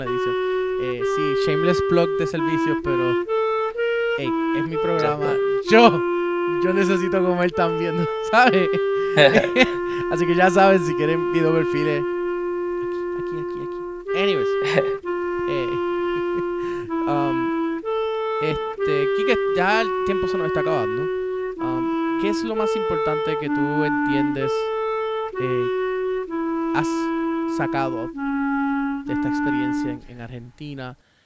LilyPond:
\new Staff \with { instrumentName = "clarinet" } { \time 4/4 \tempo 4 = 64 fis'4 g'4. e'8 f'8 a'8 | ais'8 e'8 a'8 g'8 f'2 | a'4 g'4 f'2~ | f'2. g'4 |
f'2 e'4 a'4 | g'4 fis'2 e'4 | a'4 d'4 a'4 fis'4 | e'2 cis'4 d'4 | }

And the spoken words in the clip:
la edición. Eh, sí, shameless plug de servicios, pero hey, es mi programa. Yo, yo necesito comer también, ¿sabes? Así que ya saben, si quieren video perfiles, aquí, aquí, aquí, aquí. Anyways, eh, um, este, Kike, ya el tiempo se nos está acabando. Um, ¿Qué es lo más importante que tú entiendes eh, has sacado de esta experiencia en, en Argentina